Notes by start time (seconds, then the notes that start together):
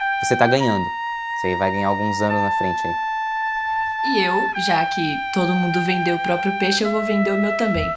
0.00 G5
0.59 A#5
2.29 A5
4.54 G5
6.83 E5